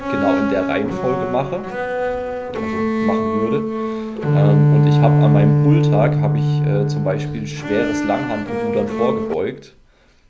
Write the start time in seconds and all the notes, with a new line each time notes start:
0.00 C#4
0.90 F#3
1.70 B3
2.56 A3
4.23 D3
7.62 D4
8.46 A#3
8.89 A3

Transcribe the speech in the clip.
genau in der Reihenfolge mache, also machen würde, ähm, und ich habe an meinem Pulltag habe ich äh, zum Beispiel schweres Langhantelrudern vorgebeugt,